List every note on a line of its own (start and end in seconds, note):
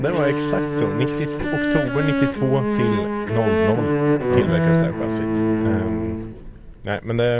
0.00 1.40 D3
1.43 1.87 D4
1.87 2.33 C#4
2.34 3.27 G#3
3.28 3.75 A3
3.75 4.20 D3
4.20 4.43 B2
4.44 4.90 E3
4.91 6.31 A2